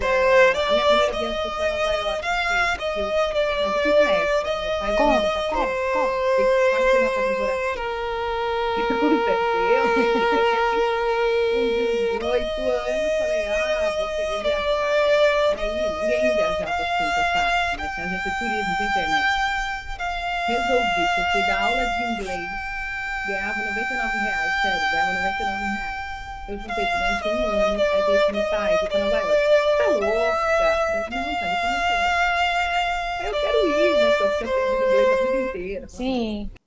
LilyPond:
\new Staff \with { instrumentName = "violin" } { \time 4/4 \tempo 4 = 54 c''8 d''8 dis''4 f''8 dis''8 d''4 | dis''4 c''2 ais'4~ | ais'2. dis''4~ | dis''4 d''4 dis''4 f''4 |
g''2 f''2 | g''1 | f''8 dis''8 d''8 dis''8 d''4 e''4 | f''2 d''4 c''4 | }